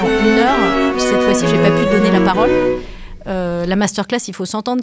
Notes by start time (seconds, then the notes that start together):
0.00 A3 C4 A4 F#5
0.46 A#3 C#4 G4 E5
0.73 F#4
0.93 B3 D#5
1.40 E3 G#4 C#5
1.89 F#3 A#3 F#4
2.12 E4
2.32 B2 F#3 D#4 B4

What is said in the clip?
en une heure, cette fois-ci, j'ai pas pu donner la parole. Euh, la masterclass, il faut s'entendre.